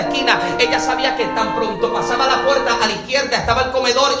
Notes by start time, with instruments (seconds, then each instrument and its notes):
0.00 bassoon D4, clarinet F4, oboe A#4, flute F5
0.61 clarinet D#4, bassoon D#4, flute G5
1.16 bassoon C4, oboe C5, flute A5
1.74 bassoon A#3, clarinet F4, oboe D5, flute A#5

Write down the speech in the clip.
esquina, ella sabía que tan pronto pasaba la puerta a la izquierda estaba el comedor